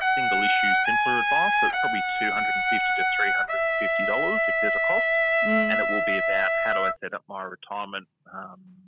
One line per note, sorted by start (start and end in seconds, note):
0.00 0.85 F#5
0.85 1.72 G#5
1.72 3.46 F#5
3.48 6.96 E5